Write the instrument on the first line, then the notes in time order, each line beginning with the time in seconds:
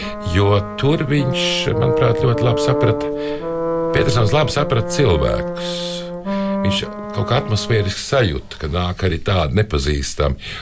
bassoon
0.00 G#3
1.16 F3
1.70 D#3
2.29 D3
3.39 E3
4.55 F3
6.23 G3
6.80 G#3